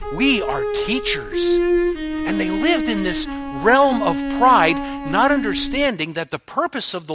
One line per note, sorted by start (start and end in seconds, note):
0.01 1.32 G#4
1.32 1.95 F4
1.95 3.25 D#4
3.25 5.86 C#4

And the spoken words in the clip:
We are teachers. And they lived in this realm of pride, not understanding that the purpose of the